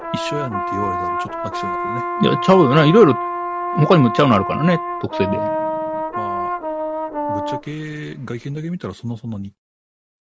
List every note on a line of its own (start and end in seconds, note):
0.00 0.51 E4
0.51 1.27 F4
1.28 1.52 E4
1.52 5.08 F4
5.10 6.12 D#4
6.12 6.61 F4
6.61 7.11 D#4
7.11 7.62 D4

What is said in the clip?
一緒やんって言われたらちょっと泣きそうになるけどね。いや、ちゃうよな。いろいろ、他にもちゃうのあるからね、特性で。うんまあ、ぶっちゃけ外見だけ見たらそんなそんなに、